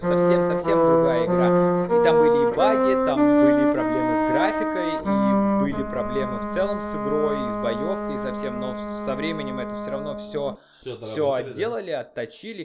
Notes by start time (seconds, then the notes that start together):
0.01 F3
0.63 E3
1.25 F3
1.88 A#3
2.57 C4
3.14 D4
3.76 D#4
5.04 G3
5.71 G#3